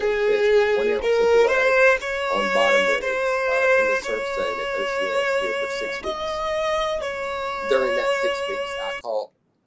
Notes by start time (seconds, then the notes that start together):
0.00 G#4
1.02 A#4
1.47 C5
2.00 C#5
3.00 C5
4.02 C#5
6.03 D#5
7.01 C#5